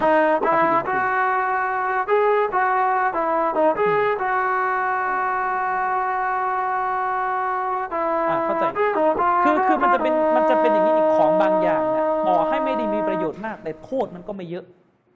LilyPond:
\new Staff \with { instrumentName = "trombone" } { \time 4/4 \tempo 4 = 144 dis'4 e'4 fis'2~ | fis'4 gis'4 fis'4. e'8~ | e'8 dis'8 gis'4 fis'2~ | fis'1~ |
fis'2. e'4~ | e'4 gis'8 dis'8 f'4 fis'8 f'8 | dis'1~ | dis'1 | }